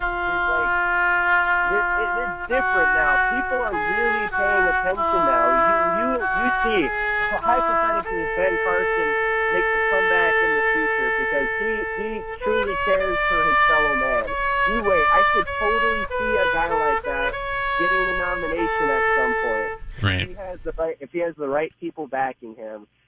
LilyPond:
\new Staff \with { instrumentName = "oboe" } { \time 4/4 \tempo 4 = 97 f'1 | fis'2 gis'4 fis'4 | e'2 fis'4 gis'4 | e'4 a'2.~ |
a'1 | b'8 cis''8 d''2 cis''4 | d''4 cis''4 b'4 a'8 b'8 | cis''2 a'2 | }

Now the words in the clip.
There's like this, it, it's different now. People are really paying attention now. You you you see hypothetically if Ben Carson makes a comeback in the future because he he truly cares for his fellow man. You wait, I could totally see a guy like that getting the nomination at some point. Right. If he has the right if he has the right people backing him.